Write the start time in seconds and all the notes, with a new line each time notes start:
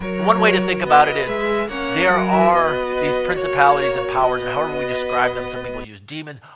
0.00 F#3 F#4 A#4 C#5
0.83 B3 B4 D#5
1.05 A#3
1.25 G#3 G#4 E5
1.68 A#3 C#4 C#5 F#5
2.09 F#3 F#4 A#4
2.32 E5
2.49 B3 B4 D#5
3.35 A#3 C#5
4.18 B3 B4 D#5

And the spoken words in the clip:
And one way to think about it is there are these principalities and powers, and however we describe them, some people use demons,